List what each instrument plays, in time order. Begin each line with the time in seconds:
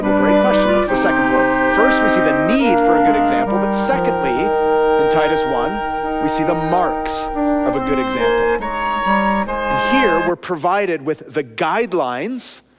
0.00 bassoon G3, clarinet D4, oboe B4
0.06 flute D5
0.46 clarinet D#4
0.66 clarinet F4
0.86 bassoon C3, clarinet D#4, oboe G4, flute C5
1.74 bassoon C4, flute D#5
2.58 bassoon A#3, clarinet D4, oboe A#4, flute F5
3.05 bassoon G#3
3.44 bassoon G3, clarinet D#4, flute G5
3.91 bassoon F3
4.32 bassoon D#3
6.01 bassoon D#4
7.34 bassoon D4
7.72 bassoon C4, oboe C5
8.16 bassoon A#3, flute G#5
8.58 bassoon G#3, oboe C#5, flute A#5
9.05 bassoon G3
9.45 bassoon G#3, oboe C5, flute G#5